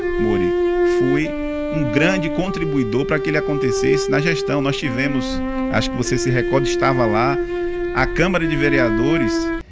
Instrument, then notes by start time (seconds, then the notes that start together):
viola
0.00 F4
1.23 D4
2.44 G4
4.82 C4
6.04 F4
8.42 E4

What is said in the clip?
Mori, fui um grande contribuidor para que ele acontecesse na gestão. Nós tivemos acho que você se recorda, estava lá. A Câmara de Vereadores